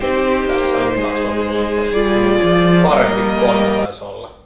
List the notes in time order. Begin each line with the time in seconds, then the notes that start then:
0.00 C4 D#4 G4 C5
0.45 A#3
0.96 G#3 G#4
1.91 G3 F4 D5
2.43 F3
2.86 G3 A#3 A#4 D#5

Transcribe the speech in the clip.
Niinku tässä Niin. 2000-luvun leffoissa. Niin. Parempi konna saisi olla.